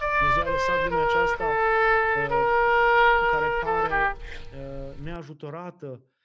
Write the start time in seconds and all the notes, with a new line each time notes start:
0.00 D5
0.44 C5
0.90 A#4
1.39 A4
2.30 A#4
3.65 A4
3.90 G4